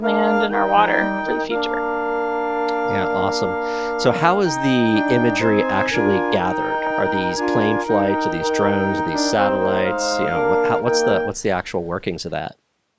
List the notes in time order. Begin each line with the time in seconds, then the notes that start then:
0.00 A#3 D4 A#4 F5
0.48 D#3 D#4 G5
0.74 F3
0.97 G3
1.23 D#3
1.47 A#3 D4 F5
4.42 D#4 G5
4.92 D4
5.39 C4 C5 G#5
5.90 D4 F4 A#4
6.38 D#4 G5
7.35 D4 F4 G#5
7.86 D#4 G5
8.38 D#3
8.85 D#4
9.12 D4
9.35 C4 C5
9.58 A#3
9.83 G#3 F5
10.31 A#3 D4 A#4
10.82 D#3 A#3 G5